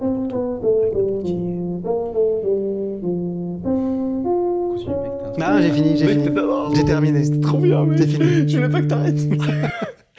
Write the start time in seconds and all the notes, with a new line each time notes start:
0.00 C4
0.30 B3
0.62 A3
0.93 G3
1.23 F3
1.84 A#3
2.13 A3
2.43 G3
3.02 F3
3.64 C4
4.24 F4
4.87 C#4
5.45 D4
6.65 D3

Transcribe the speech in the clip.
n'importe où, avec n'importe qui. Continue, mec. t'es Non, Ah, j'ai fini, j'ai Mec, fini. t'es- Oh, J'ai terminé. Trop bien, mec. C'est fini. Je voulais pas que t'arrêtes.